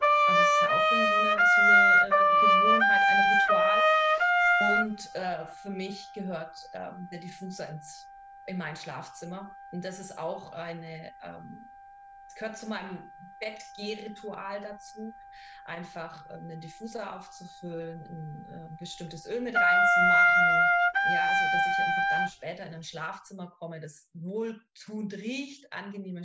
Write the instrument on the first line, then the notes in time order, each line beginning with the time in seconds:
trumpet
0.01 D5
0.68 D#5
1.38 F5
2.10 D5
2.80 G5
3.48 D#5
4.19 F5
4.86 G5
19.54 F5
20.93 G5